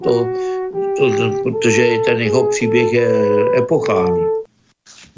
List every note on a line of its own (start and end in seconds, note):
0.01 0.72 F#4
0.72 1.46 G4
1.51 2.21 A4
2.21 2.58 G#4
2.59 2.95 A4
2.95 3.69 B4
3.70 4.44 A4